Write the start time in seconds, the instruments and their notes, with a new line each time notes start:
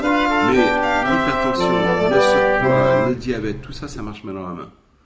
0.00 tuba D4, trombone F4, oboe B4, violin F5
0.29 oboe A4
0.52 tuba B3, trombone D4, oboe G4, violin G5
0.83 violin F5
1.04 tuba C4, trombone C4, violin E5
1.56 tuba F3, oboe A4, violin D5
1.84 trombone B3
1.97 trombone A3
2.09 tuba G3, trombone B3, oboe G4
2.60 tuba C3, trombone E4, violin C5